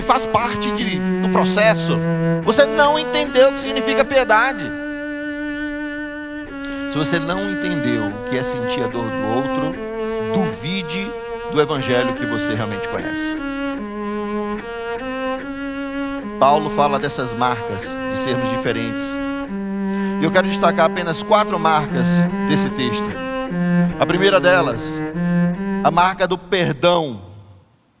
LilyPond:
\new Staff \with { instrumentName = "cello" } { \time 4/4 \tempo 4 = 74 a8 gis8 fis4 e4 a8 b8 | cis'8 a8 d'2. | cis'4 d'4 b4 c'4 | a4 ais4. c'8 d'8 ais8 |
dis'8 cis'8 gis4 ais8 c'8 cis'4 | gis4 ais4 c'4 cis'4 | g2 gis4 f8 g8 | gis8 c'8 f8 dis8 cis8 dis8 f8 g8 | }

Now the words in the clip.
faz parte de, do processo, você não entendeu o que significa piedade. Se você não entendeu o que é sentir a dor do outro, duvide do evangelho que você realmente conhece. Paulo fala dessas marcas de sermos diferentes. E eu quero destacar apenas quatro marcas desse texto. A primeira delas, a marca do perdão,